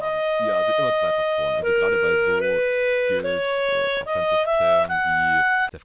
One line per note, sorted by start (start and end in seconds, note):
0.00 1.62 D#5
1.62 2.40 A#4
2.40 3.21 B4
3.23 4.04 C#5
4.05 4.46 D#5
4.46 4.86 E5
4.88 5.69 F#5